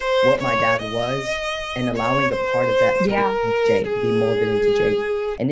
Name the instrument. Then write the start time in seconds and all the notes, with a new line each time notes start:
violin
0.00 C5
0.40 C#5
0.78 D#5
1.95 C#5
2.31 C5
3.08 A#4
3.84 G#4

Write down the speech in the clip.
what my dad was and allowing a part of that to Yeah. jake be molded into jake and